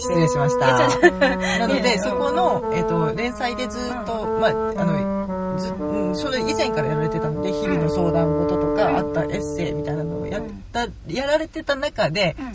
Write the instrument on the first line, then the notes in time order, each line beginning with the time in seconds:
bassoon
0.00 B3
1.01 F#3
2.08 B3
2.60 A3
3.14 G#3
4.20 A3
4.74 G3
5.26 F#3
5.77 D3
6.33 A3
7.32 D3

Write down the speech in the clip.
失礼しました。なので そこの、えー、と連載でずっと、まああのずううん、それ以前からやられてたので日々の相談事とか、うんあったエッセイみたいなのをやった、やられてた中で、うん。